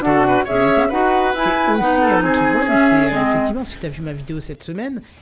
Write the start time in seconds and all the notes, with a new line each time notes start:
0.00 D4 F#4 A4 F#5
0.27 B4
0.44 C#4 G#4 C#5 E5
0.88 D#4 F#4 B4 F#5
1.34 E4 G#5
1.76 B3 D#4 F#5
2.01 A4
2.21 C4 G#4 G#5
2.66 C#4 E5
3.10 G#3 C4 D#5